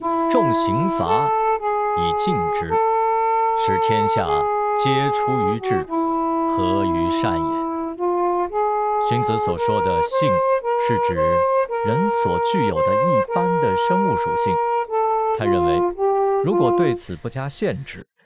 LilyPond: \new Staff \with { instrumentName = "saxophone" } { \time 4/4 \tempo 4 = 113 e'2 a'4 gis'4~ | gis'4 a'2. | gis'2~ gis'8 fis'8 e'4~ | e'2. f'4 |
gis'2 ais'4 c''4 | ais'4 c''4 ais'2 | c''4 ais'2. | a'4 f'4 g'4 f'4 | }